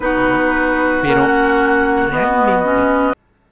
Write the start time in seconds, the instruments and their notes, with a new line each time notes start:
0.00 bassoon B3, clarinet D#4, oboe F#4, flute B4
1.02 bassoon A#3, clarinet C#4, flute F#5
2.10 clarinet B3, bassoon B3, flute D#5
2.63 clarinet C#4